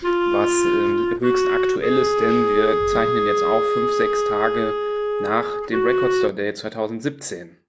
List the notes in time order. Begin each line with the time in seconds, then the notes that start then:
0.02 F4
1.20 F#4
1.79 G#4
5.70 F#4